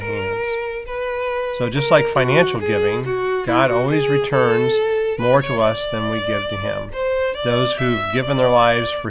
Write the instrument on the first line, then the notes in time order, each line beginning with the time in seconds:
violin
0.00 A#4
0.85 B4
1.74 A#4
2.15 F#4
2.60 G#4
3.05 F#4
3.47 E4
3.66 F#4
3.89 G#4
4.32 A4
5.17 B4
5.41 C#5
5.59 D5
6.93 C5
7.34 D5
7.77 E5
8.21 D5